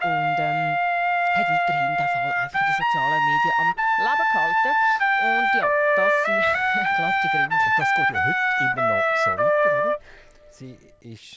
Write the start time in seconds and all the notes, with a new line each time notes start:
0.00 F5
2.53 G5
2.80 A#5
3.77 A5
4.99 G5
5.62 D5
6.24 E5
6.54 F#5
6.85 G5
7.50 A5
7.80 G5
8.13 F#5
8.76 E5
9.37 D5